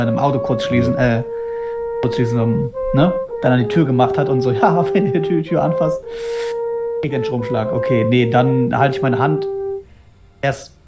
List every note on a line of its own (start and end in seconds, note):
0.00 1.09 C#5
1.14 2.73 A#4
2.73 3.27 C5
3.29 3.56 A#4
3.56 3.82 G#4
3.82 5.46 G4
5.47 6.01 C5
6.02 7.09 A#4
7.09 7.36 A4
7.37 7.62 B4
7.62 8.17 C5
8.18 8.73 A#4
8.75 9.84 G4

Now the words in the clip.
einem Auto kurz schließen, mhm. äh, kurz schließen, um, ne? Dann an die Tür gemacht hat und so, ja, wenn ihr die Tür anfasst, kriegt einen Stromschlag. Okay, nee, dann halte ich meine Hand erst,